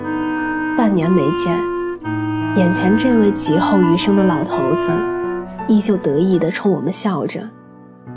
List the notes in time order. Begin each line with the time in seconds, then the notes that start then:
0.00 D#4
0.98 F4
2.01 D#4
3.48 D4
3.95 D#4
4.47 F4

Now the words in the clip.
半年没见。眼前这位劫后余生的老头子，依旧得意地冲我们笑着，